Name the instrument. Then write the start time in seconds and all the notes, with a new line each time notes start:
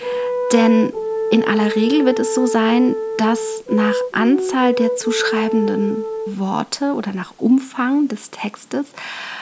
horn
0.00 B4
0.93 A4
3.66 B4
4.12 F#4
4.59 B4
5.01 A4